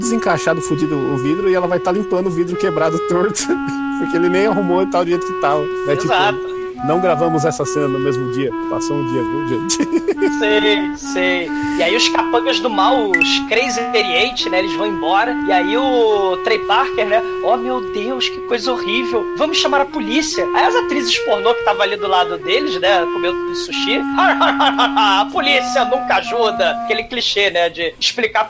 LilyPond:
\new Staff \with { instrumentName = "clarinet" } { \time 4/4 \tempo 4 = 71 fis'2. gis'4 | cis'2 fis'2 | b4 fis'4 e'2 | d'4 cis'8 d'8 e'4 d'8 cis'8 |
b4 e'4 d'4 fis'4~ | fis'2 f'4 fis'8 dis'8 | f'4 ais'4 gis'8 fis'8 f'4 | cis'2 b4 ais4 | }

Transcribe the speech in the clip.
desencaixado, fudido o vidro, e ela vai estar limpando o vidro quebrado torto, porque ele nem arrumou e tal do jeito que tava. Né? Tipo, Exato. Não gravamos essa cena no mesmo dia. Passou um dia, viu, gente? Sei, sei. E aí os capangas do mal, os Crazy 88, né? Eles vão embora. E aí o Trey Parker, né? Oh meu Deus, que coisa horrível. Vamos chamar a polícia. Aí as atrizes pornô que estavam ali do lado deles, né? Comendo sushi. a polícia nunca ajuda. Aquele clichê, né? De explicar